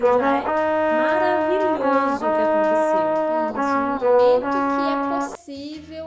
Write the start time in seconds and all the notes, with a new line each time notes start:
0.01 B3
0.20 C#4
0.46 D#4
1.80 C#4
2.20 D#4
3.56 C#4
4.00 B3
4.41 C#4